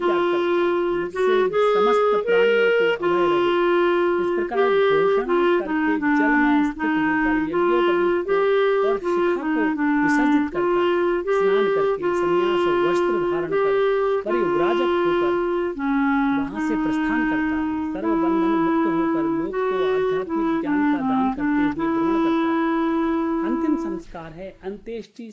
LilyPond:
\new Staff \with { instrumentName = "clarinet" } { \time 4/4 \tempo 4 = 80 f'4. fis'8 gis'4 ais'4 | f'2 g'4 f'8 dis'8 | d'4 dis'4 f'4 g'4 | f'8 dis'8 d'4 f'4 g'4 |
f'2 g'4 f'4~ | f'4 cis'4 dis'2 | e'2 fis'4 e'8 d'8 | c'8 d'8 e'2. | }